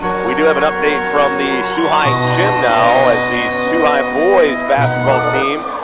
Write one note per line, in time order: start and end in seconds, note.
0.01 2.04 F#3
0.01 4.44 F#4
0.01 2.05 A#4
0.01 2.03 C#5
2.03 2.72 B2
2.03 5.10 B4
2.03 4.76 D#5
2.72 4.76 B3
4.46 4.79 E4
4.76 5.43 B2
4.76 5.43 D#4
4.76 5.43 F#5
5.10 5.43 A4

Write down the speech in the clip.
We do have an update from the Sault High gym now as the Sault High boys basketball team